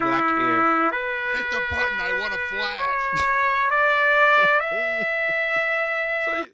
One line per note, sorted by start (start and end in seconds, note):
0.00 0.91 E4
0.91 2.76 B4
2.78 3.70 C#5
3.70 4.59 D5
4.59 6.44 E5